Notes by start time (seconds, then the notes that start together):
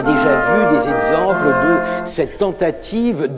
0.00 A3 C4 F4 F5
0.24 D#5
0.44 A#3 D5
0.84 D#3 G4 D#5
1.27 F3 A3 F4 C5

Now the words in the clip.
déjà vu des exemples de cette tentative